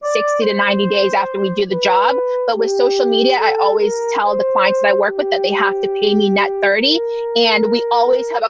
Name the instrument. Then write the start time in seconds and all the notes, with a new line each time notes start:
horn
0.01 D5
0.41 C5
1.69 B4
2.53 G4
3.37 A4
3.79 A#4
4.23 C5
5.05 G4
6.76 A#4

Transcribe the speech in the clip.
60 to 90 days after we do the job. But with social media, I always tell the clients that I work with that they have to pay me net 30. And we always have a